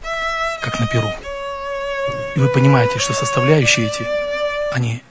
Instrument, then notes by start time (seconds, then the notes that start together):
violin
0.03 E5
0.57 D#5
1.23 C#5
2.38 B4
2.97 C#5
3.61 D5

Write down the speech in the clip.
как на Перу. И вы понимаете, что составляющие эти, они